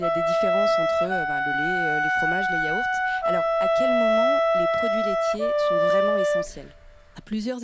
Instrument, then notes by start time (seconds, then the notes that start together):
clarinet
0.00 E5
1.08 F#5
3.21 E5
5.38 D5